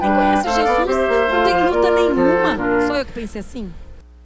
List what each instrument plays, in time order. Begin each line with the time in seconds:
0.00 bassoon G3, clarinet D4, oboe B4, flute G5
0.43 bassoon A3, clarinet A4, oboe C5, flute F5
0.64 bassoon B3, oboe D5
0.83 bassoon C4, clarinet G4, oboe C5
0.90 flute E5
1.08 bassoon A#3
1.28 bassoon A3, clarinet F4, flute F5
1.51 bassoon F3
1.71 bassoon A#3, oboe A#4, flute D5
2.15 bassoon F3, oboe A4, flute C5
2.36 clarinet D#4
2.55 bassoon A#2, clarinet D4, oboe F4, flute A#4